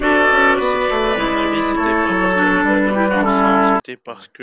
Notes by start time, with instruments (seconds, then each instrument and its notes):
0.00 bassoon D4, clarinet F#4, oboe A4, flute D5
0.31 bassoon C#4
0.57 bassoon B3, oboe B4
0.89 bassoon A3
1.16 bassoon G#3, clarinet E4
1.75 bassoon A3, oboe A4, flute C#5
2.08 bassoon F#3
2.34 clarinet D4
2.63 bassoon G3, flute B4
2.93 clarinet E4, oboe G4
3.08 clarinet D4, oboe F#4
3.22 clarinet C#4, oboe E4, flute A4